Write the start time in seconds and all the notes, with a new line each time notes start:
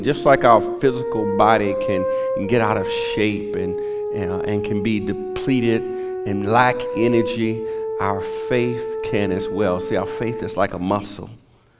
0.00 F4
0.81 A#4
1.63 C5
2.42 A#4
3.27 G#4
4.90 F#4
6.56 B4
7.40 A4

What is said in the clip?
Just like our physical body can get out of shape and, uh, and can be depleted and lack energy, our faith can as well. See, our faith is like a muscle.